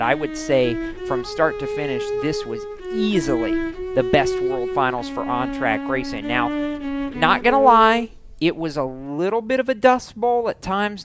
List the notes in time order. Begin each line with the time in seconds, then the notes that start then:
0.00 D#4
0.62 E4
0.95 F#4
1.23 G#4
2.79 F#4
3.12 E4
3.73 F#4
4.98 C#4
6.21 D4
6.80 C#4
7.12 B3
7.44 A3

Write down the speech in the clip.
I would say from start to finish, this was easily the best World Finals for on track racing. Now, not going to lie, it was a little bit of a dust bowl at times